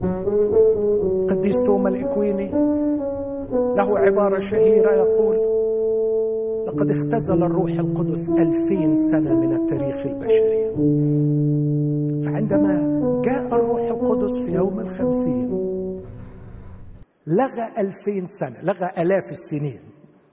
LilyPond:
\new Staff \with { instrumentName = "tuba" } { \time 4/4 \tempo 4 = 120 fis8 gis8 a8 gis8 fis4 b4 | cis'4 d'4 cis'4 b4 | g4 a2.~ | a4. d4 e4.~ |
e8 e'4 dis'4 e'4 cis'8~ | cis'8 a4 d2~ d8~ | d4 d'4 b4 ais4 | b4 fis4 b4 fis4 | }